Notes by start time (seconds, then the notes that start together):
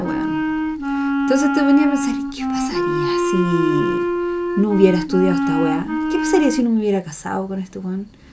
0.00 D#4
0.77 C#4
2.36 C4
2.71 F4
4.66 D#4
5.07 C#4
5.84 D#4